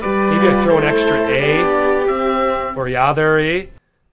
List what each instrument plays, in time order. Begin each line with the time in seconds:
0.00 cello G3, horn G4, violin B4, oboe D5
0.37 horn F4
0.67 cello A3, horn E4, violin A4, oboe C5
1.37 cello B3, horn D4, violin G4, oboe D5
2.06 horn C4, cello C4, oboe E5